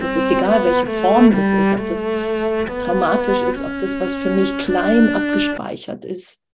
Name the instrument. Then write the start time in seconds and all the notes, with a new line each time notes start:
cello
0.00 C4
0.45 B3
0.86 A3
1.33 G3
1.77 A3
2.67 B3
3.55 C#4
4.67 D4